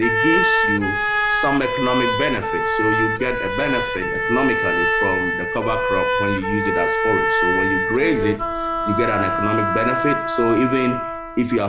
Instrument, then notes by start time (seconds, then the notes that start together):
oboe
0.01 A4
0.80 G#4
1.60 B4
2.41 A4
3.19 B4
3.99 A4
5.60 B4
6.42 A4
7.99 A3
8.38 E4